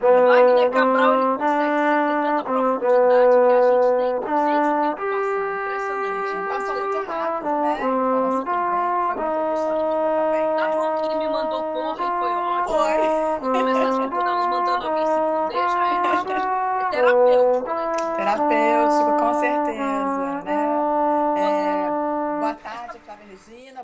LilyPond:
\new Staff \with { instrumentName = "trombone" } { \time 4/4 \tempo 4 = 85 b4 c'4 d'4. c'8 | b2 d'4 g'4~ | g'2 e'8 d'8 c'4 | f'4 dis'2.~ |
dis'4 f'4 dis'4 c'4 | f'4 dis'4 f'4 fis'4 | b4 e'4 d'2 | cis'4 d'2. | }